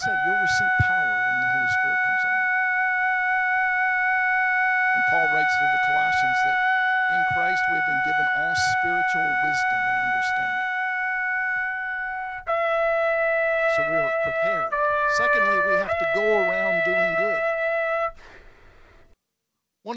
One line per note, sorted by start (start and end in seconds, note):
0.00 12.45 F#5
12.47 14.71 E5
14.71 15.84 D5
15.87 18.14 E5